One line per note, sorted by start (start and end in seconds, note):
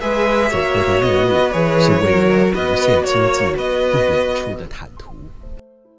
0.00 0.51 G#3
0.00 0.51 G#4
0.00 0.50 B4
0.00 1.01 E5
0.50 1.01 A#3
0.50 1.52 F#4
0.50 1.26 C#5
1.01 1.53 B3
1.01 1.51 D#5
1.27 2.03 B4
1.51 2.01 E3
1.51 2.03 G#4
1.51 2.53 C#5
2.01 2.52 F#3
2.01 4.60 F#4
2.01 2.53 A#4
2.53 3.04 B3
2.53 3.04 B4
2.53 3.03 D#5
3.03 3.55 A#3
3.03 3.54 C#5
3.03 3.56 C#5
3.56 4.58 B3
3.56 4.57 B4
3.56 4.60 D#5